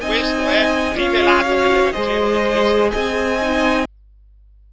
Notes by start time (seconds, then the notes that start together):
0.00 C4 D#4 D#5 G#5
0.95 C#4 F4 C#5 F5
1.45 F#4
1.92 G#3 G#4 C5 D#5
2.92 C4 D#5 G#5
3.41 D#4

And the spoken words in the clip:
Questo è rivelato nell'Evangelo di Cristo Gesù.